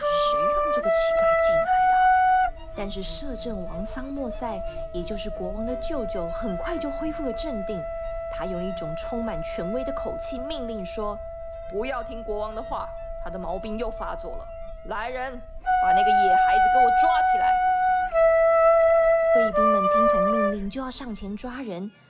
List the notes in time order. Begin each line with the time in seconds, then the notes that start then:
0.00 D5
0.82 E5
1.64 F#5
2.46 E5
15.64 F#5
18.10 E5
19.52 D5